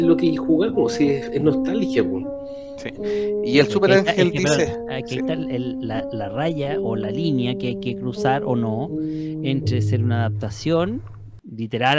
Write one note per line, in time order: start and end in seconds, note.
0.00 0.73 C4
0.73 1.47 A#3
1.47 2.21 C4
2.21 2.95 C#4
2.98 4.44 G#3
4.44 5.17 A#3
5.17 5.91 C4
5.93 6.67 C#4
6.67 8.14 G3
8.14 8.87 G#3
8.87 9.61 D#3
9.64 10.38 G#2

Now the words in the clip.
lo que jugamos, sí, es, es nostalgia. po. Y el Super Ángel es que, dice, aquí sí. está el- el- la, la raya o la línea que hay que cruzar o no entre ser una adaptación literal